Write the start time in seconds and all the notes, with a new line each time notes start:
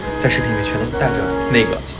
0.00 G#3 D#4 G#4 B4
0.90 A#3 C#4 F#4 C#5
1.34 G#4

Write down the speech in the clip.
在视频里面全都带着那个，